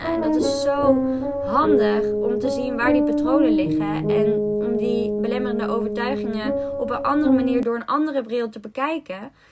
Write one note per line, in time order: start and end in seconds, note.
0.03 0.20 E4
0.20 0.40 D#4
0.41 0.81 C#4
0.82 1.21 C4
1.21 1.61 C#4
1.62 2.43 G#3
2.43 2.83 C#4
2.84 3.24 D4
3.24 3.63 D#4
3.63 4.02 D#3
4.02 6.44 G#3
6.44 7.23 C#4
7.23 7.63 C4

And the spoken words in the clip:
En dat is zo handig om te zien waar die patronen liggen. En om die belemmerende overtuigingen op een andere manier door een andere bril te bekijken.